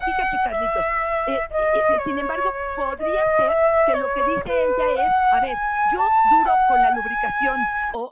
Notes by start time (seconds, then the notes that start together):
0.00 F#5
0.50 E5
1.50 D#5
1.98 C#5
2.98 D#5
3.47 E5
3.93 C#5
4.47 B4
4.96 F#5
5.47 G#5
5.97 A5
6.45 F#5
6.93 G#5